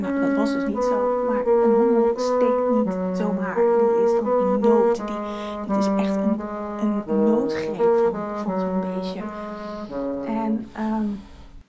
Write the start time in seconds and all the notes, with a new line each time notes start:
0.00 C#4
0.73 B3
1.44 A#3
2.14 B3
2.84 F#3
3.54 A#3
4.23 B3
4.61 A#3
4.97 G#3
5.67 G3
6.37 G#3
7.06 D#3
7.77 A#3
8.11 G#3
8.46 F#3
9.19 G#3
9.88 C#3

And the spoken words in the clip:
nou, dat was dus niet zo. Maar een hommel steekt niet zomaar. Die is dan in nood. Die, dit is echt een, een noodgreep van, van zo'n beestje. En um,